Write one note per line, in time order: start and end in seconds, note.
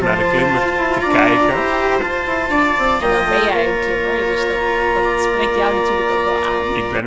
0.00 0.49 F3
0.00 1.50 F4
0.00 1.01 C5
0.00 1.00 A5
0.49 0.74 F4
0.77 1.02 E4
1.00 1.53 D4
1.00 1.51 D5
1.00 2.00 A#5
1.50 2.01 E4
1.50 2.00 G4
1.50 2.50 C5
2.01 2.26 F4
2.01 7.00 F4
2.01 3.01 A5
2.26 2.49 E4
2.49 2.74 D4
2.49 3.00 D5
2.78 3.00 C4
3.00 3.24 A#3
3.00 3.49 D#5
3.00 3.50 G5
3.24 3.49 A3
3.49 7.00 A#3
3.49 4.99 C#5
3.49 7.00 A#5
5.03 7.00 D5